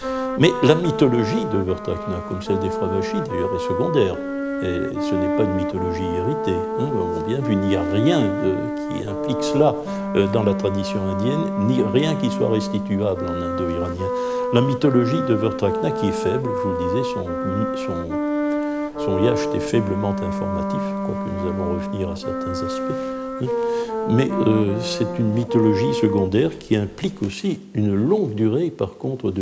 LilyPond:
\new Staff \with { instrumentName = "bassoon" } { \time 4/4 \tempo 4 = 73 c'8 b8 a4 gis4 a4 | b4 cis'4 d'4 a4~ | a4 d'2 d4 | g1 |
c'4 b4 c'4 a4 | b4 c'4 d'4 d4 | g2. c'4~ | c'8 ais8 a8 g8 f4 ais4 | }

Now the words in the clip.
Mais la mythologie de Vertakna, comme celle des Fravachis d'ailleurs, est secondaire. Ce n'est pas une mythologie héritée. Hein, bien vu, il n'y a rien euh, qui implique cela euh, dans la tradition indienne, ni rien qui soit restituable en indo-iranien. La mythologie de Vertakna, qui est faible, je vous le disais, son, son yacht est faiblement informatif, quoique nous allons revenir à certains aspects. Hein. Mais euh, c'est une mythologie secondaire qui implique aussi une longue durée, par contre, de